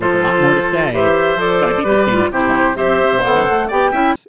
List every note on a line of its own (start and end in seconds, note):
0.00 0.91 F3
0.00 0.92 F4
0.00 0.93 A4
0.00 0.91 C5
0.91 1.35 E3
0.91 1.38 G4
0.91 1.83 C5
0.91 1.39 E5
1.35 1.81 F3
1.35 1.84 A4
1.35 2.31 D5
1.83 2.30 G3
1.83 2.07 G4
1.83 2.30 B4
2.10 2.32 F4
2.30 2.76 C3
2.30 2.74 E4
2.30 2.76 G4
2.30 2.76 C5
2.74 3.22 C4
2.74 3.20 G4
2.74 3.67 C5
2.74 3.22 E5
3.23 3.48 B3
3.23 3.69 A4
3.23 3.69 F#5
3.48 3.70 A3
3.67 3.92 B3
3.67 3.93 G4
3.67 3.90 D5
3.67 4.16 G5
3.91 4.15 C#4
3.91 4.16 E4
3.91 4.14 E5